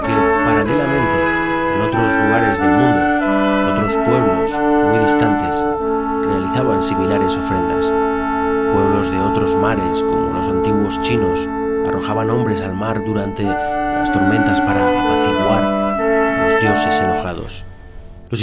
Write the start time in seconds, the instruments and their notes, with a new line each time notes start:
0.00 bassoon A3, clarinet C#4, oboe A4, flute C#5
0.34 clarinet D4
0.63 bassoon E3, clarinet E4, oboe G#4, flute B4
1.92 bassoon C#4, oboe A4, flute G5
2.56 clarinet D4, bassoon D4, flute F#5
3.20 bassoon G3, oboe B4, flute E5
3.86 bassoon A3, clarinet C#4, oboe A4
4.46 bassoon D3, clarinet D4, flute F#5
5.74 bassoon A3, clarinet C#4, flute E5
13.40 clarinet D4, bassoon D4, flute F#5
14.06 bassoon C#4
14.65 bassoon B3, oboe B4
15.02 bassoon A3
15.33 bassoon G3, flute E5
15.94 bassoon A3, clarinet C#4, oboe A4
16.59 bassoon D3, clarinet A3, flute F#5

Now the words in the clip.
que paralelamente, en otros lugares del mundo, otros pueblos muy distantes realizaban similares ofrendas. Pueblos de otros mares, como los antiguos chinos, arrojaban hombres al mar durante las tormentas para apaciguar a los dioses enojados. Los